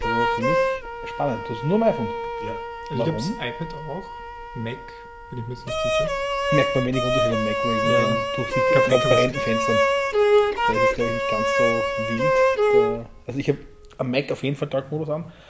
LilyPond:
\new Staff \with { instrumentName = "violin" } { \time 4/4 \tempo 4 = 148 ais'4 c''4 ais'2~ | ais'1~ | ais'1~ | ais'2 dis''4 cis''4~ |
cis''4 dis''4 cis''2~ | cis''4 c''4 dis''4 cis''4~ | cis''4 gis'4 ais'8 c''8 cis''4~ | cis''2 c''4 gis'4 | }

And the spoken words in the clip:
Also für mich spannend. Das ist nur am iPhone. Ja. Also ich habe Warum? iPad auch, Mac bin ich mir jetzt nicht sicher. Merkt man wenig Unterschied am Mac wegen Ja. den durchsichtigen, transparenten Fenstern. Da ist es, glaube ich, nicht ganz so wild. Da, also ich habe am Mac auf jeden Fall Dark-Modus an